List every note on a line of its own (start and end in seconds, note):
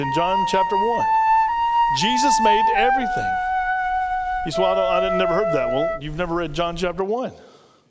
0.00 0.98 A#5
0.98 1.47 A5
1.47 1.97 A#5
1.99 2.74 A5
2.74 2.99 G5
2.99 4.49 F#5
4.51 6.01 E5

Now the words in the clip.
in John chapter 1. Jesus made everything. He said, Well, I, I never heard that. Well, you've never read John chapter 1.